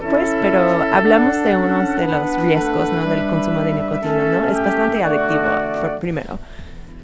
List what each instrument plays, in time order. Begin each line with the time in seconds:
0.00 bassoon C#4, clarinet E4, oboe A4, flute E5
1.01 clarinet D4, bassoon D4, flute F#5
1.52 bassoon C#4
2.00 bassoon B3, oboe B4
2.52 bassoon A3
3.03 bassoon G3, flute E5
4.00 bassoon A3, clarinet C#4, oboe A4
4.53 oboe G4
4.99 bassoon D3, clarinet A3, oboe F#4, flute D5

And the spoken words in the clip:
pues, pero hablamos de unos de los riesgos, ¿no? Del consumo de nicotina, ¿no? Es bastante adictivo, por, primero.